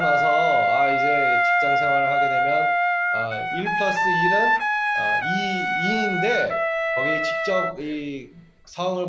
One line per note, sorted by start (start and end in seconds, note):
0.00 3.30 F5
3.30 3.61 F#5
3.65 3.96 G#5
3.96 4.59 A5
4.59 5.21 G#5
5.21 6.48 F#5
6.49 7.75 E5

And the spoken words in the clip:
나서 아 이제 직장 생활을 하게 되면 아, 1 플러스 1은 아, 2, 2인데 거기 직접 이 상황을